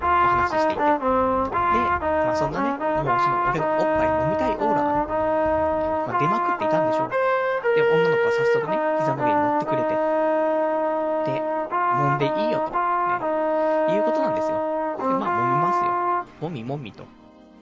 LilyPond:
\new Staff \with { instrumentName = "trombone" } { \time 4/4 \tempo 4 = 118 f'4 dis'8 d'8 c'4 f'4 | dis'4 cis'8 dis'8 f'4 dis'4~ | dis'4 d'4 dis'2 | f'4 dis'4 c''4 ais'4~ |
ais'4 dis'4 d'4 dis'4~ | dis'2. f'4 | dis'4 f'4 dis'2~ | dis'4. c'8 f'2 | }